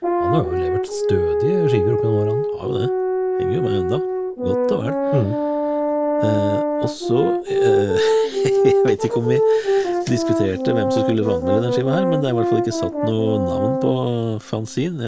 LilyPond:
\new Staff \with { instrumentName = "horn" } { \time 4/4 \tempo 4 = 137 f'4 fis'4 gis'2~ | gis'2 fis'2~ | fis'2 b4 cis'4 | d'1 |
f'4 g'4 a'4 g'4~ | g'8 a'16 ais'16 a'4 g'8 f'8 e'4 | c'4. b8 c'8 b8 c'4 | f'4 e'8 d'8 c'2 | }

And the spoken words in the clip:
Han har jo levert stødige skiver opp gjennom årene. Har jo det. Henger jo med enda. Godt og vel. Mm. Eh, og så uh, Jeg vet ikke om vi diskuterte hvem som skulle få anmelde den skiva her, men det er i hvert fall ikke satt noe navn på fanzine.